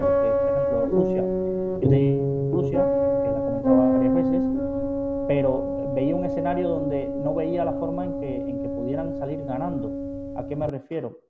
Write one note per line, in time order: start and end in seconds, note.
0.00 0.90 C#4
0.90 1.81 F#3
1.83 2.72 C#3
2.72 3.63 C#4
3.63 4.53 C4
4.53 10.67 C#4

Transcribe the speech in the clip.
Porque, por ejemplo, Rusia, yo tenía Rusia, que la he comentado varias veces, pero veía un escenario donde no veía la forma en que, en que pudieran salir ganando. ¿A qué me refiero?